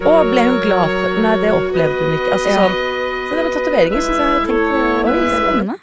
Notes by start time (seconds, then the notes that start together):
0.00 F#3 F#4 A#4 C#5
1.72 B3 B4 D#5
3.89 G#3 E4 E5
4.44 A3 A4 C#5
5.04 G#3 B4 E5